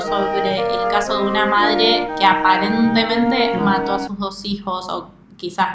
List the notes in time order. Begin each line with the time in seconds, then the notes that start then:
0.00 D#3 A#4 D#5 G5
0.55 A#3 D5 F5
0.80 G#4
1.03 C4 G4 C5 D#5
1.55 D4 F4 A#4 F5
2.07 D#4 G5
3.07 A#3 C#4 F5
3.57 D#3 F#5